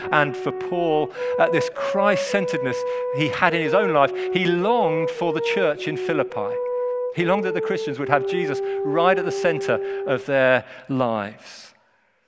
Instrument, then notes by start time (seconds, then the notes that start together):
horn
0.00 F#4
1.15 B4
1.73 C#5
2.26 B4
3.45 A#4
4.00 F#4
4.60 B4
5.14 A#4
5.74 F#4
6.29 B4
7.16 A4
7.99 G4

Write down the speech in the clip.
And for Paul, uh, this Christ centeredness he had in his own life, he longed for the church in Philippi. He longed that the Christians would have Jesus right at the center of their lives.